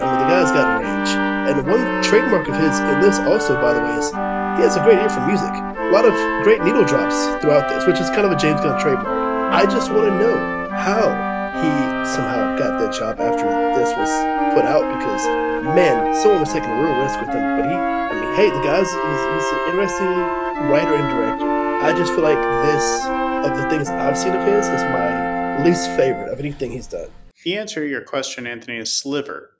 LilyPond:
<<
  \new Staff \with { instrumentName = "flute" } { \time 4/4 \tempo 4 = 73 g'8 a'8 ais'4 c''4 ais'4 | a'4 g'2 c''4 | d''4 e''4 d''4 c''4 | d''2 dis''2 |
f''4 g''4 gis''4 g''4 | gis''4 f''4 ais''2 | a''2. g''4~ | g''4 f''2. | }
  \new Staff \with { instrumentName = "oboe" } { \time 4/4 dis'8 f'8 g'4 a'4 g'4 | fis'4 d'2 a'4 | g'2~ g'8 f'8 e'4 | a'4 g'2. |
ais'2 c''4 cis''8 dis''8 | c''4 gis'8 cis''4 c''4.~ | c''4 e''4 a'4 d''4 | c''8 g'8 a'2. | }
  \new Staff \with { instrumentName = "clarinet" } { \time 4/4 c'4 d'4 dis'4 d'4~ | d'4 b2 e'4 | d'4 c'4 b4 c'4~ | c'4 b4 c'2 |
d'4 dis'2.~ | dis'4 cis'8 e'8 fis'4 g'4 | f'4 e'4 f'2 | e'4 c'2. | }
  \new Staff \with { instrumentName = "bassoon" } { \time 4/4 c'4 g4 fis4 g4 | d4 g2 a4 | b4 c'4 g4 a8 g8 | f4 g4 c4 c'4 |
ais4 dis'8 d'8 c'8 ais8 dis4 | gis4 cis'4 dis'4 e'4 | f'8 e'8 d'8 cis'8 d'8 c'8 ais4 | c'4 f2. | }
>>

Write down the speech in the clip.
I mean, the guy's got range. And one trademark of his in this also, by the way, is he has a great ear for music. A lot of great needle drops throughout this, which is kind of a James Gunn trademark. I just want to know how he somehow got that job after this was put out because man, someone was taking a real risk with him. But he, I mean, hey, the guy's he's he's an interesting writer and director. I just feel like this of the things I've seen of his is my least favorite of anything he's done. The answer to your question, Anthony, is Sliver.